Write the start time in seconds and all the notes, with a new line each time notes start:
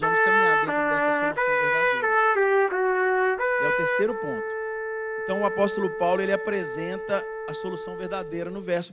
0.02 A4
0.67 D4
1.36 B4
2.02 A4
2.36 G4
2.71 F#4
3.38 B4
4.06 A4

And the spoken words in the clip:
vamos caminhar dentro dessa solução verdadeira. E é o terceiro ponto. Então o apóstolo Paulo ele apresenta a solução verdadeira no verso